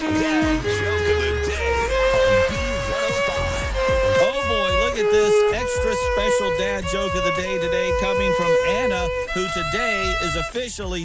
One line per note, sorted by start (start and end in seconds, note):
0.00 0.62 D#4
0.62 1.55 G#4
1.58 1.88 A#4
1.88 2.49 C5
2.49 3.73 C#5
3.73 4.32 C5
4.32 4.94 C#5
4.97 5.56 G#4
5.56 6.79 B4
6.82 7.43 C#5
7.43 9.27 B4
9.27 10.51 E5